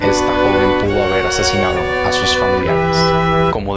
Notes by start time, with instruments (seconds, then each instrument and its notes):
0.00 cello B3, saxophone D4, violin F#4, oboe B4
0.85 cello A#3, saxophone F#4, violin C#5, oboe F#5
1.75 cello B3, oboe D5
2.21 violin B4
2.65 cello E3, saxophone G4, oboe E5